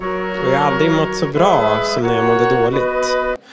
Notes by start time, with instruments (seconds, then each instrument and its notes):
0.00 bassoon F#3, clarinet F#4, oboe A#4, flute C#5
1.33 bassoon G#3, clarinet G#4, oboe B4, flute E5
2.00 bassoon A#3, clarinet F#4, oboe C#5, flute F#5
2.70 bassoon B3, oboe B4, flute D#5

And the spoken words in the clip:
Och jag har aldrig mått så bra som när jag mådde dåligt.